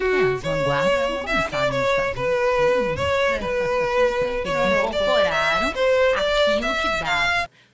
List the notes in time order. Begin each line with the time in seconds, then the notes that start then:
0.00 F#4
0.43 C#5
1.26 E5
1.52 D5
1.71 C#5
2.16 B4
2.96 C#5
3.40 B4
4.44 C#5
4.92 D5
5.31 E5
5.74 C5
6.16 D5
6.62 E5
7.04 F5